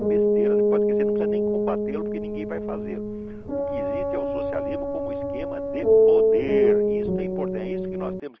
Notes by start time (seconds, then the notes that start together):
0.00 G#3
3.48 C#4
5.83 A3
6.47 G#3
7.06 F#3